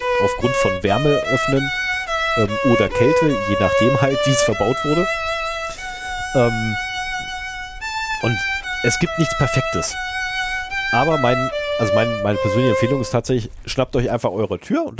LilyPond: \new Staff \with { instrumentName = "violin" } { \time 4/4 \tempo 4 = 146 b'4 cis''4 dis''4 e''8. fis''16~ | fis''4 e''4 cis''4 b'4 | cis''2 d''4 e''4~ | e''2 fis''2~ |
fis''2. a''4 | g''4 fis''4 e''2 | fis''2 g''4 e''4 | d''2 c''2 | }